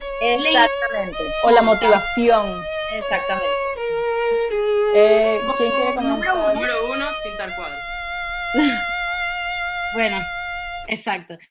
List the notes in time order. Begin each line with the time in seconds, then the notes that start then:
0.00 C#5
1.12 D#5
1.49 F5
2.26 D#5
3.01 C#5
3.76 A#4
4.50 G#4
5.23 C#5
6.00 D#5
7.47 F5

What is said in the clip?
Exactamente. O la motivación. Exactamente. Eh, ¿Quién quiere número comenzar? uno. Número uno, pintar cuadros. Bueno, exacto.